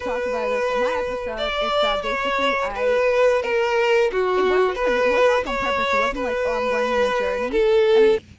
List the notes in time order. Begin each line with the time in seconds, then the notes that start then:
0.00 B4
1.37 D5
2.02 C#5
2.75 B4
3.42 A#4
4.12 F#4
4.75 B4
5.45 C#5
6.14 B4
7.51 A4